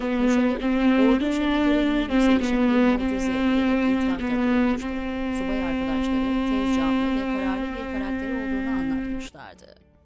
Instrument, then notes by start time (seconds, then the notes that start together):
viola
0.00 B3
0.61 C4
1.20 D4
2.09 C4
2.40 B3
2.98 C4
4.19 B3
4.80 C4